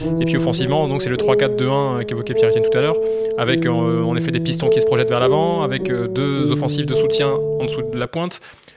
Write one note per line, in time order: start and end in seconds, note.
0.00 0.57 E3
0.57 1.14 F#3
1.15 2.31 G#3
2.31 3.45 A3
3.45 4.60 E3
4.62 5.19 A3
5.20 5.77 G3
5.78 6.35 F#3
6.35 6.89 D3
6.89 8.05 A3